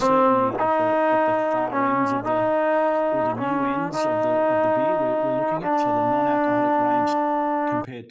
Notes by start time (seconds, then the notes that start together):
0.00 C4
0.59 D#4
1.71 C#4
2.24 D#4
3.36 C#4
3.93 D#4
5.61 D4